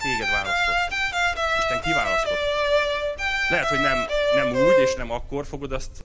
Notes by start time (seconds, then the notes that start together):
0.00 A5
0.21 G5
0.44 F5
0.90 G5
1.12 F5
1.35 E5
1.83 F5
2.05 E5
2.25 D5
3.18 G5
3.62 E5
4.08 D5
4.53 C5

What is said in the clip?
téged választott. Isten kiválasztott. Lehet, hogy nem, nem úgy, és nem akkor fogod azt